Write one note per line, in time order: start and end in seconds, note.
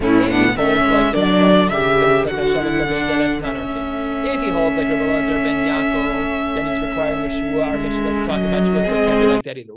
0.00 0.55 A2
0.00 0.28 A3
0.00 0.29 C#4
0.00 0.30 E4
0.29 0.57 B3
0.29 0.56 D4
0.29 0.57 F#5
0.56 0.84 A3
0.56 1.13 C#4
0.56 8.83 A4
0.56 1.13 E5
0.84 1.13 G#3
1.13 1.70 F#3
1.13 1.70 D4
1.13 1.68 D5
1.68 2.27 C#3
1.68 2.29 G4
1.68 2.25 E5
2.26 3.44 D3
2.26 2.58 F#4
2.26 3.41 F#5
2.60 2.87 E4
2.87 3.41 D4
3.41 7.72 A3
3.41 8.84 C#4
3.41 8.29 E5
7.72 8.29 G#3
8.30 8.87 F#3
8.30 9.41 D#5
8.83 9.41 G#3
8.83 9.41 C4
8.83 9.40 G#4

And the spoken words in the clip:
If he holds like the Rabbanon, then it's like Hashava Saveda. That's not our case. If he holds like Rabbi Lazar ben Yaakov, then he's requiring a Shua. Our mission doesn't talk about Shua, so it can't be like that either.